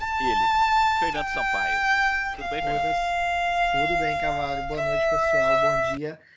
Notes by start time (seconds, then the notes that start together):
0.00 A5
1.15 G5
2.39 F5
4.77 E5